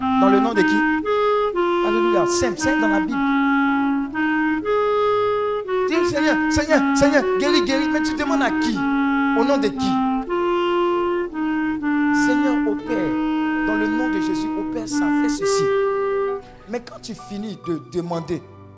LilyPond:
\new Staff \with { instrumentName = "clarinet" } { \time 4/4 \tempo 4 = 117 c'4 dis'4 gis'4 f'4~ | f'4 dis'4 cis'2 | dis'4 gis'2 fis'8 f'8 | dis'4 cis'4 fis'8 f'8 dis'4 |
cis'8 dis'8 cis'2 c'4 | f'2 dis'4 d'4~ | d'4 dis'2.~ | dis'4 d'4 g'2 | }